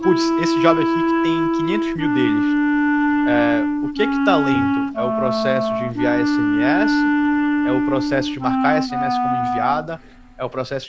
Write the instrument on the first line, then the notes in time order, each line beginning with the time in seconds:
clarinet
0.00 E4
1.96 D4
3.93 C#4
4.93 A3
5.95 D4
8.37 C4
8.86 B3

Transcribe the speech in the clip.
putz, esse job aqui que tem 500 mil deles. É, o que que tá lento? É o processo de enviar SMS, é o processo de marcar SMS como enviada, é o processo